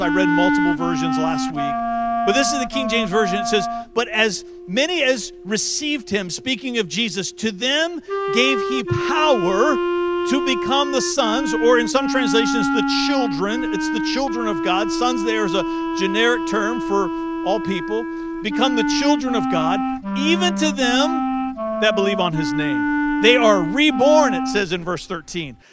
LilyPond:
\new Staff \with { instrumentName = "clarinet" } { \time 4/4 \tempo 4 = 78 d'4 c'4 ais4. a8 | ais4 f'2.~ | f'2~ f'8 g'4 f'8~ | f'2~ f'8 dis'4 cis'8~ |
cis'4. dis'4 e'4.~ | e'1 | d'4 c'4 g4 c'4 | a4 d'2 c'4 | }